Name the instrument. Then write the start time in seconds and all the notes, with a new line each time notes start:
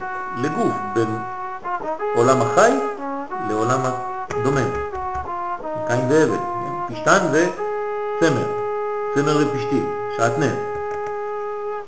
trombone
0.00 F#4
1.64 F4
1.83 D#4
1.98 G#4
2.97 C#4
3.30 F#4
4.31 G#4
4.92 F#4
5.26 F4
5.62 D#4
6.28 F4
6.91 D#4
7.56 G#4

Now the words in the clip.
לגוף, בין עולם החי לעולם הדומם. קין ועבד, כן? פשטן וצמר, צמר ופשתים, שעטנז.